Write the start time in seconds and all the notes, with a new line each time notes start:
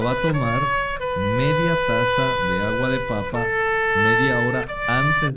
0.00 B4
0.32 C#5
0.99 B4
3.33 A4
4.68 D5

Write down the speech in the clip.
va a tomar media taza de agua de papa media hora antes